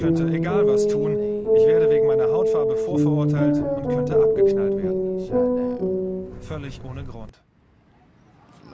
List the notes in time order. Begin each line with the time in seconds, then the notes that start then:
0.00 E3
0.47 G#3
1.45 A3
2.90 D3
3.36 D4
3.61 C#4
3.85 B3
4.10 A3
4.35 G3
4.80 F#3
5.31 B3
5.79 F#3